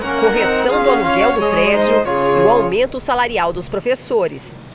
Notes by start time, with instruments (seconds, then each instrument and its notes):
0.00 cello A#3, trombone C#4, violin A#4 F#5
0.34 cello C4, trombone D#4
0.67 cello C#4, trombone F4, violin G#4 F5
0.85 trombone F#4
1.02 trombone F4, violin C#5
1.19 trombone F#4
1.37 cello G#3, trombone G#4, violin D#5
1.72 trombone D#4, violin C5
2.04 cello C#3, trombone F4, violin G#4 C#5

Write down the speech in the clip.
correção do aluguel do prédio e o aumento salarial dos professores.